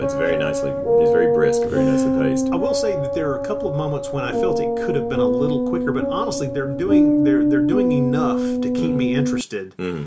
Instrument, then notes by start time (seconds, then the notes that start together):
tuba
0.00 C#4
0.85 A#3
1.73 C4
2.56 C#4
4.32 A#3
5.14 B3
5.98 C#4
6.88 D4
7.71 B3